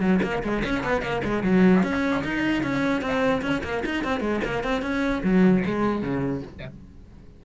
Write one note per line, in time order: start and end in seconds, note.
0.00 0.20 F#3
0.22 0.42 A#3
0.43 0.63 G#3
0.64 0.83 C#4
0.83 1.02 B3
1.02 1.22 A#3
1.24 1.43 G#3
1.43 1.83 F#3
1.83 2.23 C#4
2.23 2.63 D#4
2.63 3.01 C#4
3.01 3.41 C4
3.41 3.61 C#4
3.63 3.83 A#3
3.85 4.03 D#4
4.03 4.20 C4
4.20 4.40 G#3
4.44 4.63 A#3
4.63 4.82 C4
4.82 5.22 C#4
5.23 5.63 F#3
5.66 6.02 G#3
6.02 6.42 C#3